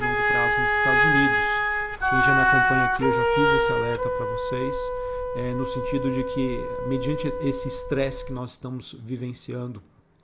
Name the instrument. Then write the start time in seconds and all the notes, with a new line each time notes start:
oboe
0.00 G#4
2.01 F#4
3.00 A#4
3.97 B4